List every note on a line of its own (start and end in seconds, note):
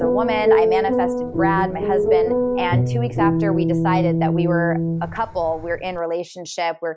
0.00 0.43 B3
0.43 0.87 A3
0.87 1.33 B3
1.34 1.55 E3
1.55 1.78 F#3
1.80 2.03 G#3
2.05 2.25 A3
2.25 2.70 B3
2.70 3.16 B2
3.17 4.98 E3